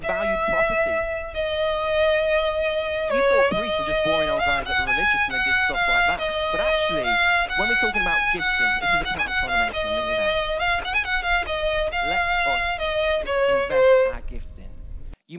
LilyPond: \new Staff \with { instrumentName = "violin" } { \time 4/4 \tempo 4 = 136 e''2. dis''4~ | dis''2. cis''4 | dis''2 f''8 fis''8 gis''4 | fis''4 f''4 dis''2 |
f''4 fis''4 gis''4 fis''4 | f''8 fis''16 gis''16 fis''8 f''8 dis''2 | f''8 fis''16 gis''16 fis''8 f''8 dis''4 f''4~ | f''4 dis''4 cis''4 c''4 | }